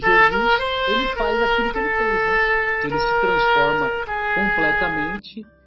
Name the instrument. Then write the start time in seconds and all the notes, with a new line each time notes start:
oboe
0.02 A4
0.30 A#4
0.58 C5
1.16 A#4
1.74 A4
2.90 A#4
4.07 G#4